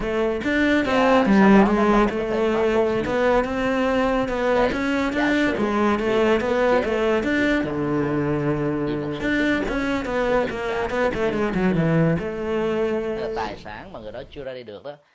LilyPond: \new Staff \with { instrumentName = "cello" } { \time 4/4 \tempo 4 = 143 a4 d'4 c'4 g4 | gis4 a2~ a16 b8.~ | b16 c'2 b4 cis'8.~ | cis'16 d'4 gis4 a4 b8.~ |
b16 a4 d'4 d4.~ d16~ | d2 d'4 cis'4 | b4 ais4 b8 a8 gis8 fis8 | e4 a2. | }